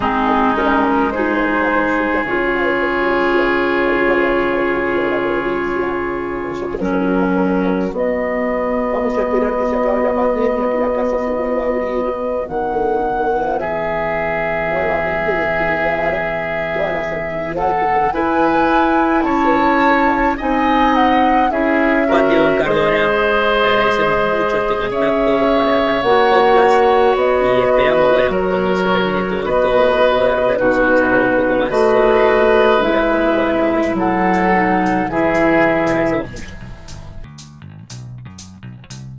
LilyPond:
<<
  \new Staff \with { instrumentName = "flute" } { \time 4/4 \tempo 4 = 53 gis'8 ais'8 c''4 cis''2~ | cis''2 ais'4 dis''4~ | dis''2. fis''4 | e''2.~ e''8 fis''8 |
gis''4 a''4 gis''8 fis''8 e''4 | dis''2 e''4 fis''4 | dis''4 cis''4 dis''4 b'4 | dis''4 e''4 fis''4 e''4 | }
  \new Staff \with { instrumentName = "oboe" } { \time 4/4 dis'4 gis'2.~ | gis'2 fis'2~ | fis'1 | gis'2.~ gis'8 a'8 |
b'4 cis''4 dis''4 gis'8 ais'8 | c''2 cis''2~ | cis''8 b'8 ais'4 b'4 fis'4 | b'2 a'4 gis'4 | }
  \new Staff \with { instrumentName = "clarinet" } { \time 4/4 c'8 cis'8 dis'4 f'2~ | f'2 cis'4 b4~ | b1~ | b1 |
e'2 dis'4 e'8 fis'8 | gis'2. fis'4~ | fis'2. dis'4 | fis'4 e'4. dis'8 e'4 | }
  \new Staff \with { instrumentName = "bassoon" } { \time 4/4 gis2 cis2~ | cis2 fis4 b4~ | b2. dis4 | e1 |
e'4 cis'4 c'4 cis'4 | gis2 cis'4 ais4 | b4 fis4 b4 b,4 | a4 gis4 fis4 e4 | }
>>